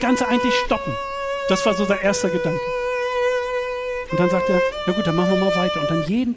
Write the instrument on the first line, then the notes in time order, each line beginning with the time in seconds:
violin
0.00 B4
0.68 C#5
2.03 B4
4.08 C5
4.71 D5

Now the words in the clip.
Ganze eigentlich stoppen. Das war so sein erster Gedanke. Und dann sagt er, na gut, dann machen wir mal weiter. Und dann jeden